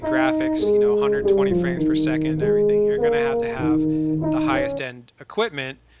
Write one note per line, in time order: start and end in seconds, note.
0.02 0.60 D#4
0.60 1.20 G#3
1.23 1.50 G3
1.50 1.76 F3
1.76 2.36 D#3
2.40 2.98 G#3
2.98 3.58 A#3
3.59 4.19 D#3
4.21 4.51 D#4
4.52 4.79 C#4